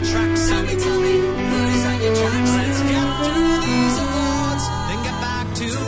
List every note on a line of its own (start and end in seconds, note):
0.00 0.66 E4
0.69 1.34 F#4
1.34 2.00 B3
2.00 2.30 A3
2.30 2.63 B3
2.63 3.13 C#4
3.18 3.32 D4
3.32 3.65 E4
3.65 3.97 B3
3.97 4.63 C#4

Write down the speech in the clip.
tracksuit? Tell me, tell me, who designed your tracksuit? Let's get through these awards and get back to